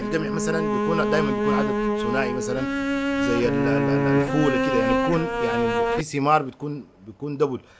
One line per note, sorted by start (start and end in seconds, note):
0.00 2.57 G#3
2.57 3.43 C#4
3.43 4.27 C#3
4.27 5.13 C4
5.14 5.99 A#3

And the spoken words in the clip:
القمح مثلا بيكون دائما بيكون عدد ثنائي مثلا. زي الفول كده يعني بيكون يعني في ثمار بتكون بيكون دبل.